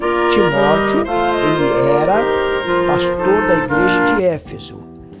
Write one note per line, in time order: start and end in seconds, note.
0.00 0.51 A#3
0.00 0.53 F4
0.00 1.04 A#4
0.00 0.52 D5
0.51 1.04 G3
0.51 1.06 G4
0.51 1.06 D#5
1.04 1.56 A3
1.04 2.11 F4
1.04 1.83 C5
1.04 1.32 F5
1.32 1.58 D#5
1.56 2.09 A#3
1.56 2.10 D5
1.85 3.16 A#4
2.10 2.62 D#3
2.10 2.63 G4
2.10 3.67 C5
2.63 3.70 F3
2.63 3.15 F4
3.17 3.67 D#4
3.17 3.68 A4
3.67 4.20 A#2
3.67 4.20 D4
3.67 4.20 F4
3.67 4.20 A#4